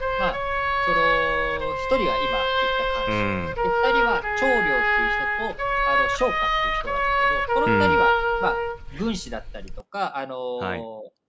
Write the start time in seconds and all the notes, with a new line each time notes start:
0.00 C5
0.32 C#5
1.60 C5
3.56 A#4
4.22 G#4
5.58 C#5
6.18 D#5
6.86 C#5
7.48 A#4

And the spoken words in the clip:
まあ、その、1人が今言った漢う氏。ん。で、2人は長領っていう人と、あの、昇華っていう人なんだけど、この2人は、まあ、軍師だったりとか、あのーはい